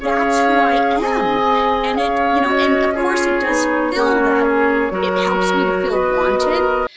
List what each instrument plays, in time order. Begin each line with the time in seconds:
0.00 bassoon C#4, clarinet G#4, oboe C#5, flute F5
0.98 bassoon C4, oboe D#5, flute G#5
1.96 bassoon C#4, oboe C#5, flute F5
2.44 clarinet F#4, flute D#5
2.93 clarinet F4, oboe G#4, flute C#5
3.43 bassoon B3, clarinet D#4
3.94 bassoon A#3, clarinet C#4, oboe F#4
4.43 oboe G#4
4.90 bassoon F#3, clarinet F#4, oboe A#4
5.89 bassoon B3, oboe B4, flute D#5
6.39 oboe A#4